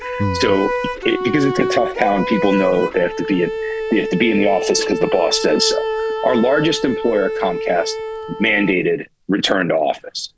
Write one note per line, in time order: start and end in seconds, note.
0.00 0.97 B4
1.02 1.94 F#4
1.94 2.91 B4
2.93 8.73 A4